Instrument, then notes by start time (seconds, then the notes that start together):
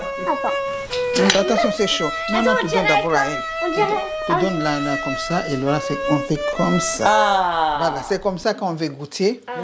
violin
0.00 C#5
0.89 B4
1.34 D#5
1.77 E5
2.64 D#5
3.09 E5
3.93 D#5
4.37 E5
5.65 C#5
6.35 D5
6.55 E5
6.99 C#5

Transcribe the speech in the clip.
Attends. Attention, c'est chaud. Non, Attends, non, on tu donnes d'abord à elle. on dirait- Tu ah, donnes là, là, comme ça, et c'est- on fait comme ça. Ah Voilà, c'est comme ça qu'on veut goûter.